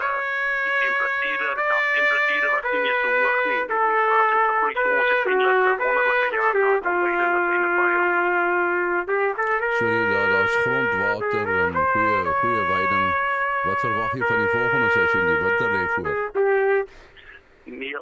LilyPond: \new Staff \with { instrumentName = "trumpet" } { \time 4/4 \tempo 4 = 114 cis''2. d''4~ | d''4 b'2 a'4~ | a'4 b'4 fis'4 b'4 | a'8 g'8 f'2.~ |
f'4~ f'16 g'8 a'8 ais'4.~ ais'16~ | ais'4~ ais'16 gis'8 ais'8 c''4 cis''8.~ | cis''2. ais'4~ | ais'2~ ais'8 gis'8 g'4 | }